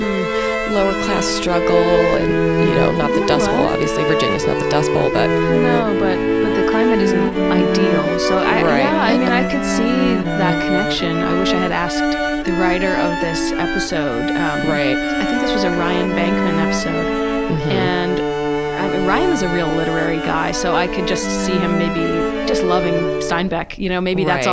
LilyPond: <<
  \new Staff \with { instrumentName = "violin" } { \time 4/4 \tempo 4 = 82 e''2 c''4 b'4~ | b'4 cis''4 b'2 | a'2 d''2 | e''2 fis''4 e''4 |
fis''4 a''4. g''8 fis''4~ | fis''2 e''2 | fis''1~ | fis''4 e''4. d''4. | }
  \new Staff \with { instrumentName = "violin" } { \time 4/4 c''4 b'4 a'4 gis'4 | b'4 a'2 gis'4 | e'2 d'8 e'8 fis'4 | b'4 a'2.~ |
a'1~ | a'4 b'2 a'4~ | a'1 | b'2 a'2 | }
  \new Staff \with { instrumentName = "viola" } { \time 4/4 a'4 e'2.~ | e'2 fis'4 e'8 d'8 | cis'4. b8 a4 d'4~ | d'4 cis'4 d'4 cis'4 |
d'4 e'8 d'8 e'4 d'4~ | d'2. cis'4 | d'1~ | d'2 cis'4 fis'4 | }
  \new Staff \with { instrumentName = "cello" } { \time 4/4 a4 gis4 a4 e4 | gis4 a4 d4 e4 | a,4 a8 g8 fis4 b8 a8 | g8 fis8 g8 fis8 e8 d8 a4 |
d'4 cis'2 d'4~ | d'8 cis'8 b8 a8 g4 a4 | d2. d'8 cis'8 | b8 a8 g4 a4 d4 | }
>>